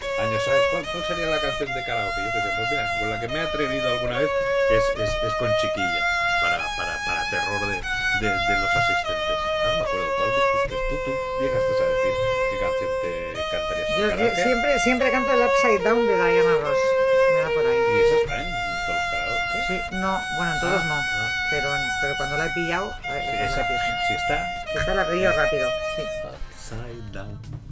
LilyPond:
\new Staff \with { instrumentName = "violin" } { \time 4/4 \tempo 4 = 73 cis''4 dis''4 f''2 | dis''4 cis''4 dis''4 f''4 | gis''4. fis''8 f''4 dis''4 | cis''4 c''2.~ |
c''16 dis''4 f''4 cis''4 ais'8.~ | ais'16 c''4 ais'4 f''4.~ f''16~ | f''16 fis''2.~ fis''8. | f''2 dis''2 | }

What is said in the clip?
años, ¿sabes? ¿Cuál, ¿Cuál sería la canción de karaoke? Yo te decía, pues mira, con la que me he atrevido alguna vez es, es, es con Chiquilla, para, para, para terror de, de, de los asistentes. Ahora no me acuerdo, ¿cuál dijiste? Tú, tú llegaste a decir qué canción te cantarías en Yo karaoke. siempre, siempre canto el Upside Down de Diana Ross. Me da por ahí. Y esa está en todos los karaoke. Sí, no, bueno, en todos Ah, no. ah. Pero, pero cuando la he pillado, eh, es esa- si está. Si está la pillo rápido, sí. Upside down.